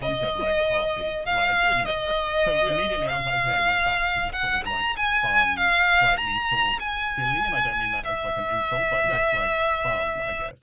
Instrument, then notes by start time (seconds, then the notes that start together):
violin
0.02 D#5
1.25 F5
1.85 D#5
3.08 F5
4.32 F#5
4.65 A#5
4.96 G#5
5.57 F5
6.17 A#5
6.79 G#5
8.04 E5